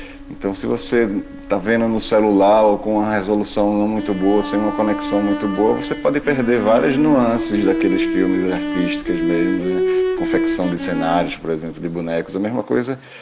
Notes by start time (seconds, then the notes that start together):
0.00 C#4
3.95 D4
6.23 B3
7.35 E4
8.47 D4
9.05 E4
9.60 F#4
10.17 E4
10.62 D4
10.77 C#4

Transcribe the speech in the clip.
Então, se você está vendo no celular ou com uma resolução não muito boa, sem uma conexão muito boa, você pode perder várias nuances daqueles filmes artísticos mesmo, né? confecção de cenários, por exemplo, de bonecos. A mesma coisa